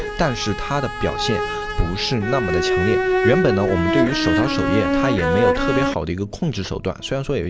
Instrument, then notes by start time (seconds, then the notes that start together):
cello
0.00 G#4
2.21 F#4
3.69 E4
4.09 D#4
4.44 C#4
5.20 B3
5.56 C#4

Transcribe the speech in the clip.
但是它的表现不是那么的强烈。原本呢，我们对于手淘首页它也没有特别好的一个控制手段，虽然说有。